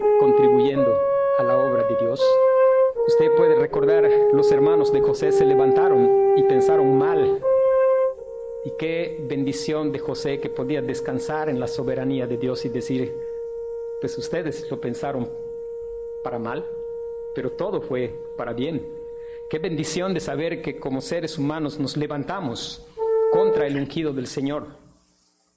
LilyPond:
\new Staff \with { instrumentName = "horn" } { \time 4/4 \tempo 4 = 81 gis'4 cis''2 c''4 | ais'4 gis'2 g'4~ | g'2 c''4 ais'4~ | ais'1~ |
ais'1~ | ais'1~ | ais'1~ | ais'2. a'4 | }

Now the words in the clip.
contribuyendo a la obra de Dios. Usted puede recordar, los hermanos de José se levantaron y pensaron mal. Y qué bendición de José que podía descansar en la soberanía de Dios y decir, pues ustedes lo pensaron para mal, pero todo fue para bien. Qué bendición de saber que como seres humanos nos levantamos contra el ungido del Señor